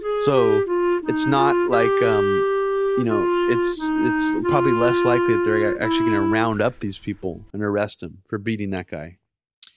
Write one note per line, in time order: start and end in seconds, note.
0.00 0.33 G#4
0.33 0.66 G4
0.66 1.00 F4
1.02 1.35 D#4
1.35 1.69 F4
1.69 3.05 G4
3.07 3.75 F4
3.76 4.41 D#4
4.41 5.77 F4
5.79 6.47 E4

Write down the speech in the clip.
So it's not like, um, you know, it's it's probably less likely that they're actually going to round up these people and arrest them for beating that guy.